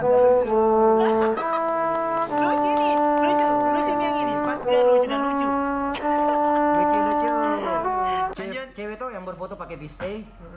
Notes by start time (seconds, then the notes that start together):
0.00 B3
0.44 A3
1.38 E4
2.29 D4
4.63 B3
5.06 C#4
5.99 D4
7.64 E4
7.83 F#4